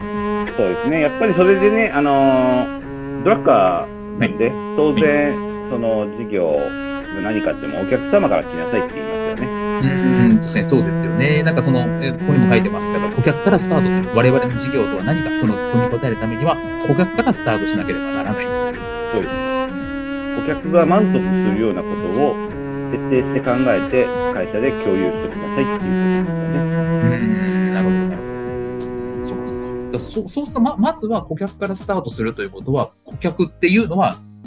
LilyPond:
\new Staff \with { instrumentName = "cello" } { \time 4/4 \tempo 4 = 64 gis8 ais8 c'4 cis'4 cis4 | gis2. cis'8 dis'8 | cis'4 b8 a8 gis8 fis8 e4~ | e4 fis8 gis8 ais8 fis8 b8 cis'8 |
dis'8 b8 e'4. dis'8 cis'8 b8 | ais8 c'8 cis'4 fis4 gis4 | cis4 cis'8 b8 a4 gis8 fis8 | e4 fis4 b,2 | }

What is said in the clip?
そうですね。やっぱりそれでね、あのードラッカーなんで、当然、その事業が何かってもお客様から来なさいって言いますよね。うーん、確かにそうですよね。なんかその、えここにも書いてますけど、顧客からスタートする。我々の事業とは何かとの問いに答えるためには、顧客からスタートしなければならないと。そうです。顧客が満足するようなことを徹底して考えて、会社で共有しておきなさいっていうことですかね。うーん、なるほど、なるほど。そうか、そうか。だそうそうするとま、まずは顧客からスタートするということは、顧客っていうのは